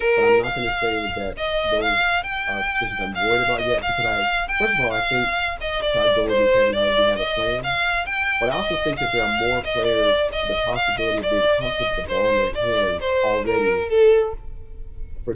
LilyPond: \new Staff \with { instrumentName = "violin" } { \time 4/4 \tempo 4 = 134 ais'4 f''2 dis''4 | f''4 g''2 f''4 | dis''8 f''4. g''4 f''4~ | f''8 dis''8 d''4 c''4 d''4 |
dis''4 f''4 g''4 dis''4 | f''4. dis''8 d''4 dis''4 | f''8 dis''8 d''4 dis''4 c''4 | d''4 c''4 ais'4 a'4 | }